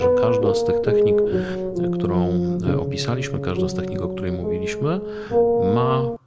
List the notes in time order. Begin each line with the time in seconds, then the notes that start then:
0.00 B3
0.43 A#3
0.85 G#3
1.31 F#3
1.74 F3
2.66 C#3
3.55 F#3
4.42 G#3
5.31 A#3